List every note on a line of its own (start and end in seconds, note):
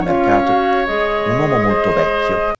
0.00 0.87 C#4
0.00 0.43 F4
0.00 1.68 C#5
0.00 0.87 F5
0.43 0.86 F#4
0.87 2.55 G#3
0.87 2.55 G#4
0.87 2.55 D#5
1.68 2.52 C5